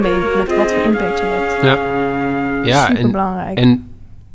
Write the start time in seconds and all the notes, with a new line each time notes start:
0.00 A#3 F4 A#4 C#5
0.26 F#4
0.46 C4 F4 G#4 D#5
0.71 D#4
0.93 C#4 F5
1.84 C#3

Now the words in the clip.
mee met wat voor impact je hebt. Ja, ja Super en, belangrijk. en